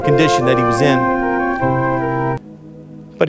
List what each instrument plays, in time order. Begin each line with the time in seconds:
0.00 tuba A3, saxophone F4, flute C5 F5
0.40 tuba A#3, flute D5 G5
0.77 tuba C4, flute C5
1.21 flute A#4
1.38 flute C#5
1.55 tuba C3, saxophone E4, flute C5
2.00 flute A#4